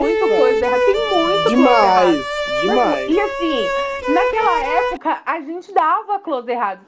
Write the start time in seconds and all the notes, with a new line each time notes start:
0.01 A4
0.62 B4
0.93 D5
1.54 C#5
1.85 D5
3.12 C#5
4.01 B4
4.33 A#4
4.63 B4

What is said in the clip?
muito close errado. Tem muito close errado. Demais. Demais. E assim, naquela época a gente dava close errado.